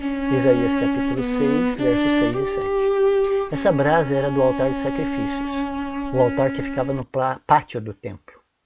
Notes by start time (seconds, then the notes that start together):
0.00 C#4
1.17 B3
1.78 D4
2.33 G4
3.51 C#4